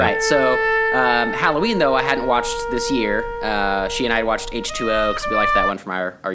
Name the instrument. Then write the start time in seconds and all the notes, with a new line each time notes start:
oboe
0.00 A4
1.57 A#4
4.67 D#5
5.21 D5